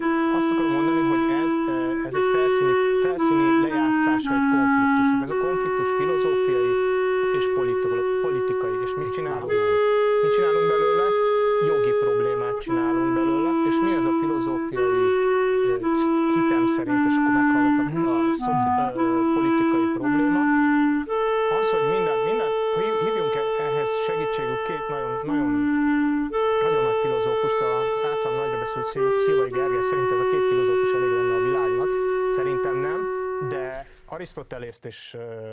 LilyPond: \new Staff \with { instrumentName = "clarinet" } { \time 4/4 \tempo 4 = 57 e'2 fis'4 e'8 dis'8 | cis'4 fis'2.~ | fis'4 gis'2. | e'2 fis'4 e'4 |
d'4 e'8 b8 e'4 d'4 | a'1 | d'4 a'2~ a'8 g'8 | fis'1 | }